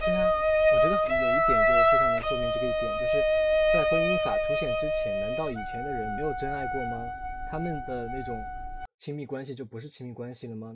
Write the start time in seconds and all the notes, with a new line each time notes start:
0.00 D#5
1.09 E5
2.22 D#5
5.55 F#5